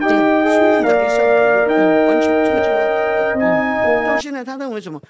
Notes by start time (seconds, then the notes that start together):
0.00 D#4 G4 D#5 G5
0.43 G#4
0.82 A#3 A#4 D5 F5
1.65 D#4 D#5 G5
2.52 C#4
3.33 C4 G#5
3.40 D#4
3.84 A#3